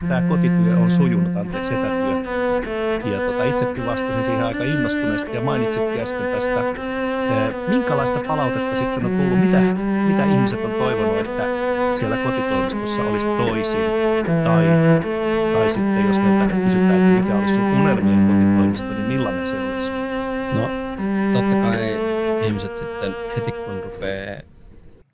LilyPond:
\new Staff \with { instrumentName = "cello" } { \time 4/4 \tempo 4 = 80 f2 c'4 b8 a8 | b4 c'4 d'4 a4 | b4 c'4 b4 c'4 | fis4 g4 a4 b4 |
c'4 gis4 a4 e4 | a4 g4 fis4 g4 | g,4 c'2. | g4 a4 ais2 | }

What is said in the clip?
tämä kotityö on sujunut, anteeksi etätyö– ja tota, itsekin vastasin siihen aika innostuneesti ja mainitsitkin äsken tästä Minkälaista palautetta sitten on tullut? Mitä, mitä ihmiset on toivonut, että siellä kotitoimistossa olisi toisin? Tai, tai sitten jos heiltä kysytään, että mikä olisi sun unelmien kotitoimisto, niin millainen se olisi? No totta kai ihmiset sitten heti kun rupeaa